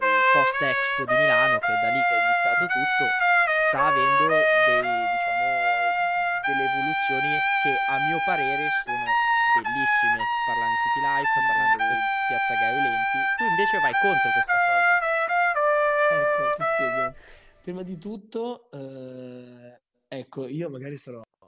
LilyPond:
\new Staff \with { instrumentName = "trumpet" } { \time 4/4 \tempo 4 = 112 c''4 cis''4 dis''4 f''4~ | f''4 fis''4 f''8 dis''8 cis''4 | dis''4 f''2. | g''1~ |
g''8 gis''8 ais''4 gis''4 ais''4~ | ais''4 a''4 g''2~ | g''4 a''4 g''4 f''4 | e''8 f''8 d''2 e''4 | }